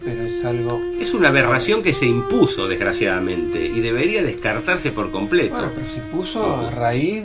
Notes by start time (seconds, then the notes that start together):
0.01 F4
1.90 G4
2.54 F4
4.49 D#4